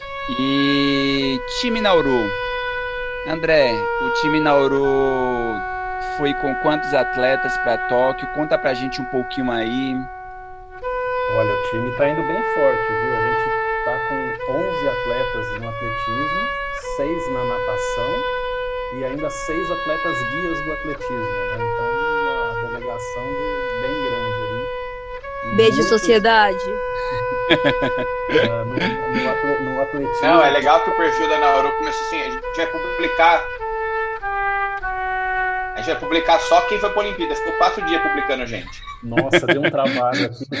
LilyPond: \new Staff \with { instrumentName = "oboe" } { \time 4/4 \tempo 4 = 50 cis''4 b'2 ais'4 | fis'1~ | fis'4 b'4 a'2 | b'4 cis''4 b'2 |
cis''4. b'8 ais'4 b'4~ | b'4 cis''4 b'2 | a'4 ais'8 a'4. b'4 | a'8 g'8 fis'4 b'4 a'8 g'8 | }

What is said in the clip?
E time Nauru, André, o time Nauru foi com quantos atletas para Tóquio? Conta para a gente um pouquinho aí. Olha, o time está indo bem forte, viu? A gente está com 11 atletas no atletismo, seis na natação e ainda seis atletas guias do atletismo, né? Então, uma delegação de bem grande aí. E Beijo, muitos... sociedade. uh, no, no, atle... no, atletismo. Não, é legal que o perfil da Nauru começou assim: a gente vai publicar. A gente vai publicar só quem foi para a Olimpíada. Ficou quatro dias publicando a gente. Nossa, deu um trabalho aqui.